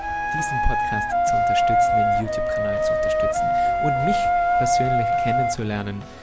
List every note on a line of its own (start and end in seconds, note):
0.00 1.11 G#5
1.11 2.22 F5
2.23 3.33 D#5
3.33 5.55 F5